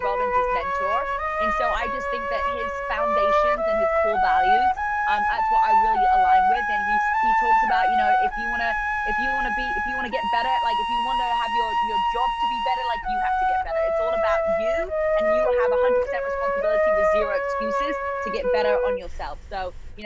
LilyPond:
\new Staff \with { instrumentName = "flute" } { \time 4/4 \tempo 4 = 101 b'4 cis''4 dis''4 cis''4~ | cis''4 d''4 e''4 fis''4 | gis''4 a''4 fis''4 gis''4 | a''4 fis''4 gis''2~ |
gis''4 ais''2.~ | ais''2 fis''4 e''4~ | e''4 dis''4 b'4 cis''4 | dis''4 cis''2 b'4 | }